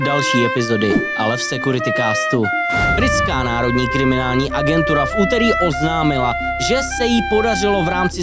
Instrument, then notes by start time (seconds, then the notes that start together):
trumpet
0.00 C5
0.57 D5
1.78 D#5
2.42 F5
2.99 D5
3.29 C5
4.49 D5
5.10 E5
5.71 F5
6.90 G5